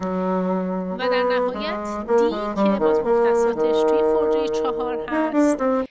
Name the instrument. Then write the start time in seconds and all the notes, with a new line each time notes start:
bassoon
0.00 F#3
0.99 B3
1.53 G#3
2.07 A#3
2.30 G#3
2.55 G3
2.78 D#3
3.04 A#3
3.54 D#3
5.11 D#4
5.32 D4
5.58 C4